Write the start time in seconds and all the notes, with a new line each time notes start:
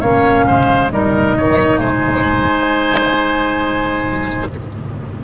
0.00 A#3 C#4 C#5 F5
0.47 G#3 C5
0.90 G3 D#4 A#4 D#5
1.37 D#3 C#5
1.78 G#3 C5 G#5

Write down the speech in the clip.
相川公園あここの人ってことう